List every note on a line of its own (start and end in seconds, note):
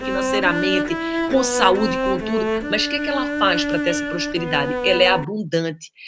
0.00 0.43 C4
0.43 0.87 D4
0.88 1.31 E4
1.34 1.75 B3
1.75 2.19 C4
2.19 2.61 A3
2.61 4.35 D4
4.35 5.22 B3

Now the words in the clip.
financeiramente, com saúde, com tudo. Mas o que, é que ela faz para ter essa prosperidade? Ela é abundante.